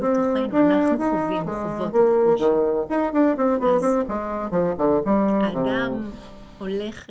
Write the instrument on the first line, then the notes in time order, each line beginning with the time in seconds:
bassoon
0.00 C4
0.52 D4
0.98 D#4
1.45 G#3
1.92 A#3
2.38 D#3
2.89 D#4
3.13 D4
3.37 C4
3.59 B3
3.80 C4
4.08 G#3
4.50 F3
4.78 D3
5.05 G3
5.52 C3